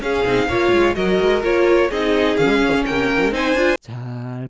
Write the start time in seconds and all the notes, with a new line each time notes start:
0.00 C#4 G#4 F5
0.26 C4 D#4
0.47 A#3 F4 C#5
0.72 G#3
0.95 F#3 F#4 A#4 D#5
1.20 G#3
1.42 A#3 F4 C#5
1.89 C4 D#4 G#4 D#5
2.37 C#4 F5
2.85 A#3 A#4 G5
3.31 C4 D#4 C5 G#5
3.54 D4 F4